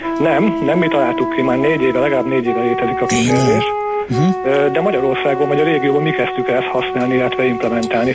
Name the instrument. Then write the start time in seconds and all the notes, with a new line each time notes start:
saxophone
0.00 E4
2.43 F#4
3.24 G#4
4.07 F#4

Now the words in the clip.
Nem, nem mi találtuk ki, már négy éve, legalább négy éve létezik a kifejezés. Uh-huh. De Magyarországon vagy a régióban mi kezdtük ezt használni, illetve implementálni.